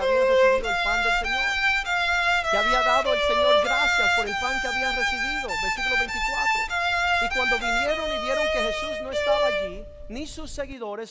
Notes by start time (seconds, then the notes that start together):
0.00 C5
0.64 F5
1.23 G5
1.85 F5
2.44 E5
3.05 D5
3.64 F5
4.26 G5
5.48 A5
5.77 G5
6.07 A5
6.69 F5
7.30 G5
7.61 F5
7.88 D#5
9.12 D5